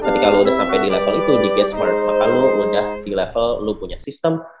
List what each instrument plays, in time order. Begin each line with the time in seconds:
0.00 tuba B3, trombone D4, horn G4, violin F5
0.43 tuba C4, trombone E4, violin E5
0.68 trombone F#4, horn A4
0.86 tuba G3, trombone G4, horn B4, violin D5
1.71 tuba G#3, trombone D#4, horn C5, violin C5
2.58 horn G#4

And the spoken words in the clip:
Ketika lo udah sampai di level itu di Get Smart, maka lo udah di level lo punya sistem,